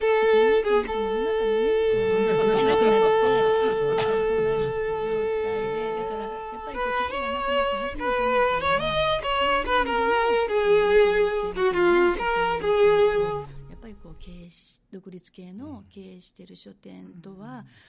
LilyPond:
\new Staff \with { instrumentName = "violin" } { \time 4/4 \tempo 4 = 143 a'4. gis'8 a'2~ | a'1~ | a'1~ | a'1 |
b'4 cis''2 b'4~ | b'8 cis''8 dis''4 cis''4 b'8 ais'8~ | ais'4 gis'2~ gis'8 fis'8 | f'4 ais'4 gis'2 | }